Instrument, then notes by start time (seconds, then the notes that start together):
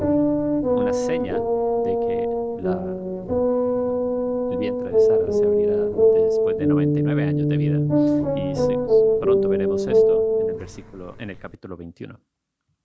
tuba
0.00 D4
0.62 B3
1.32 A#3
2.61 F#3
3.28 B3
4.91 A3
5.26 G#3
5.96 A3
6.58 D3
7.89 D4
8.22 C#4
8.56 B3
8.87 A3
9.22 G3
9.89 A3